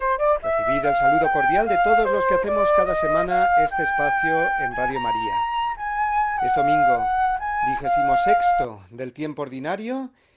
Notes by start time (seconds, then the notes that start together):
0.00 C5
0.18 D5
0.42 E5
0.83 F5
1.23 G5
1.65 F5
2.04 C5
2.46 D5
2.85 D#5
3.28 F5
3.70 G5
4.71 G#5
4.94 A#5
5.76 G#5
6.37 F#5
6.56 F5
6.97 F#5
7.39 G#5
7.83 F5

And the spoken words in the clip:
Recibid el saludo cordial de todos los que hacemos cada semana este espacio en Radio María. Es domingo, vigésimo sexto del tiempo ordinario